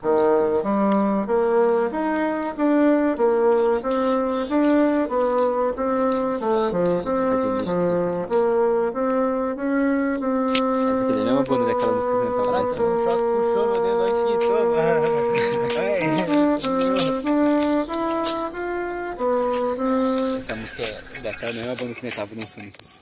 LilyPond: \new Staff \with { instrumentName = "bassoon" } { \time 4/4 \tempo 4 = 94 dis4 g4 ais4 dis'4 | d'4 ais4 c'4 d'4 | b4 c'4 a8 f8 c'4 | f4 ais4 c'4 cis'4 |
c'2 b2 | ais1~ | ais4 dis'8 d'8 c'4 d'4 | e'4 f'4 b4 c'4 | }